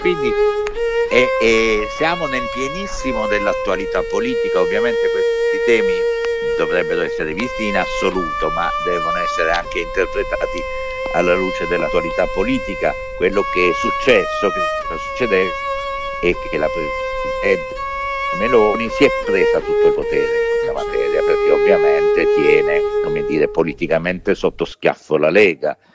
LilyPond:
\new Staff \with { instrumentName = "viola" } { \time 4/4 \tempo 4 = 81 gis'4 ais'8 c''8 cis''2 | c''4 ais'2.~ | ais'2 c''4 d''4~ | d''4 c''2.~ |
c''2 cis''4 dis''4 | cis''2 c''2 | cis''4. c''8 ais'8 gis'8 ais'4 | gis'1 | }